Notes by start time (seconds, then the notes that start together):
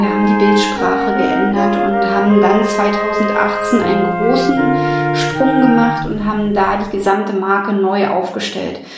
0.00 G#3 D#4 C5 G#5
0.74 A#3 C#4 A#4 F#5
1.14 C4 D#4
1.52 C#4 F4 G#4 F5
1.91 G4 A#4
2.27 G#3 G#4 C5 D#5
3.80 F3 F5
4.17 G4
4.54 D3 F4 A#4
5.31 D#3 D#4 G5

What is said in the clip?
Wir haben die Bildsprache geändert und haben dann 2018 einen großen Sprung gemacht und haben da die gesamte Marke neu aufgestellt.